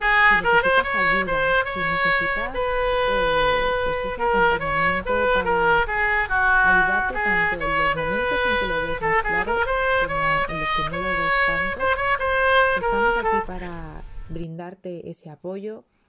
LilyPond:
\new Staff \with { instrumentName = "oboe" } { \time 4/4 \tempo 4 = 143 gis'4 ais'8 c''8 cis''4 c''4 | cis''2 b'2~ | b'2 ais'4 cis''4 | b'4 ais'4 gis'4 fis'4~ |
fis'4 gis'4 cis''4 b'4~ | b'4. a'8 gis'8 ais'8 c''4 | cis''4 dis''4 cis''2 | c''8 cis''8 c''4. ais'4 a'8 | }